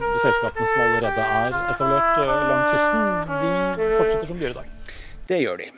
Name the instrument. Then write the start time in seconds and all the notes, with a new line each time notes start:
oboe
0.00 A#4
0.55 A4
1.02 G4
1.51 F4
1.79 E4
2.26 D4
3.27 C#4
3.76 A3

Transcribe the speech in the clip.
selskapene som allerede er etablert langs kysten, de fortsetter som de gjør i dag? Det gjør de.